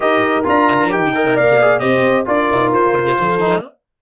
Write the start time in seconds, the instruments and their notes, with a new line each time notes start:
0.00 tuba D#4, trombone G4, horn A#4, trumpet D#5
0.44 tuba D4, trombone F4, trumpet A#5
0.89 tuba D#4, trombone G4, trumpet G5
1.14 trombone A#4, horn D#5
1.35 tuba A#3, horn D5, trumpet F5
1.61 trombone G#4
1.79 tuba C4, trombone G4, horn C5, trumpet D#5
2.25 tuba D4, trombone F4, horn A#4, trumpet D5
2.51 tuba D#4
2.73 tuba F4, trumpet C5
3.18 tuba F3, horn A4
3.39 trombone D#4